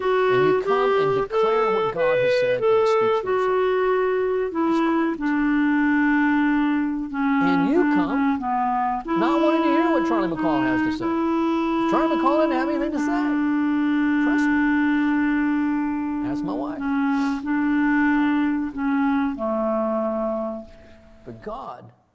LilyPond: \new Staff \with { instrumentName = "clarinet" } { \time 4/4 \tempo 4 = 93 fis'4 g'4 a'4 b'4 | a'4 fis'2 e'4 | d'2. cis'4 | d'8 cis'8 b4 e'2 |
dis'4 e'2. | d'1~ | d'2 cis'4 d'4~ | d'4 cis'4 a2 | }